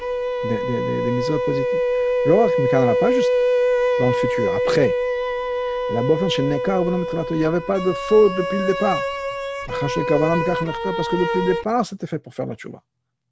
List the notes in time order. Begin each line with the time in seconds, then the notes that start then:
0.00 B4
7.75 C#5
9.68 B4
10.66 A#4